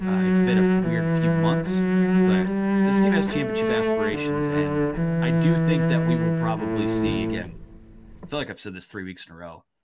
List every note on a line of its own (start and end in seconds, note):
0.00 0.82 F#3
0.82 1.64 E3
1.66 2.45 F#3
2.45 3.27 G3
3.31 4.12 A3
4.12 4.95 D3
4.95 6.58 E3
6.58 7.40 A2